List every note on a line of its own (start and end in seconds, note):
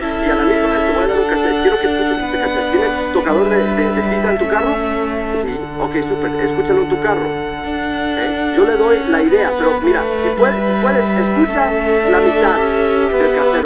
0.00 1.09 C#4
0.00 1.10 E4
0.00 2.19 A4
0.00 1.07 E5
1.07 2.18 D4
1.07 4.38 D4
1.07 3.25 F#5
2.18 3.27 B3
2.18 4.36 B4
3.27 4.36 G3
3.27 5.46 E5
4.36 5.45 A3
4.36 5.46 C#4
4.36 9.27 A4
5.46 7.64 D3
5.46 11.45 D4
5.46 10.36 F#5
7.64 8.72 D4
8.72 9.27 C#4
9.28 9.82 B3
9.28 11.47 B4
9.82 10.36 A3
10.36 11.45 G3
10.36 13.63 E5
11.45 12.55 A3
11.45 12.00 C#4
11.45 13.10 A4
12.02 12.56 D4
12.56 13.10 C#4
12.56 13.63 G4
13.11 13.63 B3
13.11 13.63 B4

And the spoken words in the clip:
Y a la misma vez te voy a dar un cassette. Quiero que escuches este cassette. ¿Tienes tocador de, de, de fita en tu carro? Sí. Ok, súper. Escúchalo en tu carro. ¿Eh? Yo le doy la idea, pero mira, si puedes, si puedes, escucha la mitad del cassette